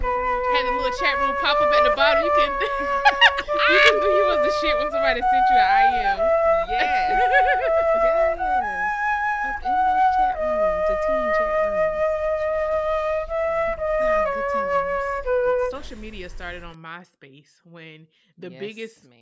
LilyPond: \new Staff \with { instrumentName = "flute" } { \time 4/4 \tempo 4 = 122 b'2 cis''4 d''4 | e''8 d''8 cis''2 d''4~ | d''2 e''8 fis''4 g''8 | fis''16 g''16 e''4 fis''2 e''8~ |
e''4 fis''8 gis''2 fis''8~ | fis''4 dis''2.~ | dis''2. e''4 | dis''4 cis''2 b'4 | }